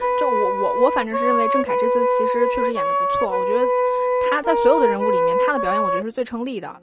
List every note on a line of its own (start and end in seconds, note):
0.00 1.07 B4
1.11 1.65 C#5
1.65 2.73 B4
2.73 3.28 C#5
3.29 4.39 B4
4.43 4.97 A#4
4.97 5.52 B4
5.52 6.02 C#5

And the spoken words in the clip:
就我我我反正是认为郑恺这次其实确实演的不错。我觉得他在所有的人物里面，他的表演我觉得是最成立的。